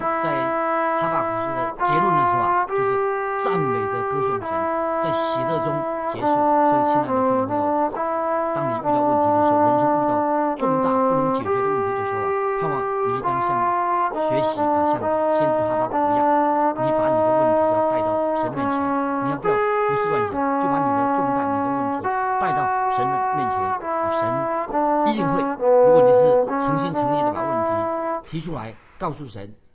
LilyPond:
\new Staff \with { instrumentName = "trombone" } { \time 4/4 \tempo 4 = 68 e'2 f'4 g'4~ | g'4 e'2 d'4 | c'8 d'8 e'4 d'2 | c'4 g'2 f'4 |
dis'8 d'8 dis'4 d'4 dis'4~ | dis'4 cis'4 gis'4 cis'4~ | cis'4 fis'2 e'4 | d'8 cis'8 b4 cis'8 d'8 e'4 | }